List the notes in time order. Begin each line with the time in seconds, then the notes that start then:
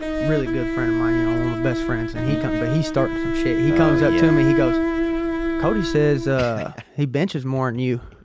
0.00 D#4
0.45 E4
2.14 D#4
2.95 E4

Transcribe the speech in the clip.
really good friend of mine. You know, one of my best friends, and he come, but he's starting some shit. He comes up Mm-hmm. Oh, yeah. to me. He goes, Cody says uh, he benches more than you.